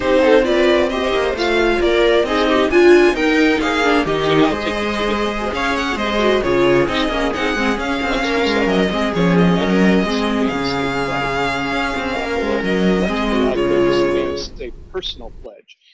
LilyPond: <<
  \new Staff \with { instrumentName = "violin" } { \time 4/4 \tempo 4 = 133 c''4 d''4 dis''4 f''4 | d''4 dis''4 gis''4 g''4 | f''4 dis''2.~ | dis''16 f''8 fis''8 dis''4 cis''4 dis''8.~ |
dis''16 fis''4 f''2 dis''8.~ | dis''16 cis''8 dis''2~ dis''8 f''8.~ | f''1 | dis''2 cis''2 | }
  \new Staff \with { instrumentName = "viola" } { \time 4/4 g'8 a'8 b'4 c''2 | ais'4 gis'8 g'8 f'4 ais'4 | gis'4 g'4 c''2~ | c''16 cis''4 c''4 gis'4.~ gis'16~ |
gis'2~ gis'16 ais'4. gis'16~ | gis'4~ gis'16 ais'4 gis'4.~ gis'16~ | gis'2. ais'4~ | ais'4 gis'8 fis'8 f'2 | }
  \new Staff \with { instrumentName = "viola" } { \time 4/4 dis'4 f'4 g'4 f'4~ | f'4 dis'4 f'4 dis'4~ | dis'8 d'8 dis'4 gis'2~ | gis'4.~ gis'16 fis'8 f'4 dis'8 cis'16~ |
cis'16 dis'8 c'8 cis'2~ cis'8 c'16~ | c'16 cis'2 c'4 cis'8.~ | cis'1~ | cis'4 c'4 gis2 | }
  \new Staff \with { instrumentName = "cello" } { \time 4/4 c'2~ c'8 ais8 a4 | ais4 c'4 d'4 dis'4 | ais4 dis4 gis2~ | gis16 cis'4 gis4 cis4 c'8 ais16~ |
ais16 c'8 gis8 cis'8 c'8 ais8 gis8 fis8 gis16~ | gis16 f4 fis4 gis4 cis8.~ | cis2 cis'8 c'8 ais8 gis8 | fis4 gis4 cis2 | }
>>